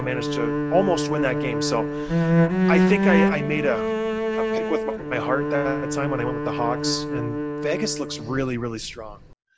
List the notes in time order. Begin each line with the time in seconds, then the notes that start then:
0.00 D3
2.08 E3
2.50 F#3
2.91 G3
3.32 A3
4.99 D3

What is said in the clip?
managed to almost win that game. So, I think I, I made a a pick with my, my heart that time when I went with the Hawks, and Vegas looks really really strong.